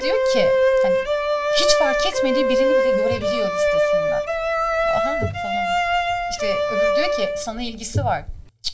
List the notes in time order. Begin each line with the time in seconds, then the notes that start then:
0.00 C5
1.05 D5
2.13 C5
3.21 D5
4.26 E5
5.33 F5
6.38 D5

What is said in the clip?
diyor ki hani hiç fark etmediği birini bile görebiliyor listesinden. Aha falan. İşte öbürü diyor ki sana ilgisi var.